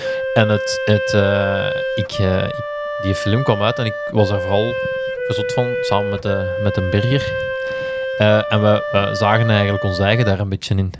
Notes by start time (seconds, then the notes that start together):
0.00 C5
2.11 D5
4.14 C5
5.16 B4
6.23 C5
8.26 D5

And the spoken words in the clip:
En het, het, ik, eh, ik, die film kwam uit en ik was daar vooral verzot van, samen met, de, met een burger. Eh, en we, we zagen eigenlijk ons eigen daar een beetje in.